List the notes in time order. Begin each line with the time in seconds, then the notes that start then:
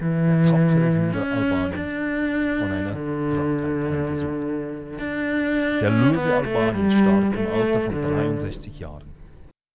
0.00 E3
1.13 C#4
1.75 D4
2.93 D3
4.99 D4
5.86 C#4
6.14 B3
6.44 A3
6.73 G3
7.35 A3
7.90 D3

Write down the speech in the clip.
der tapfere Führer Albaniens, von einer Krankheit heimgesucht. Der Löwe Albaniens starb im Alter von 63 Jahren.